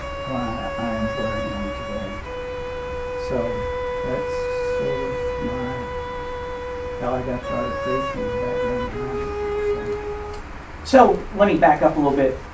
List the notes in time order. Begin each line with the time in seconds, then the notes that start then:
0.00 C#5
2.24 B4
7.42 C#5
8.16 B4
8.92 G#4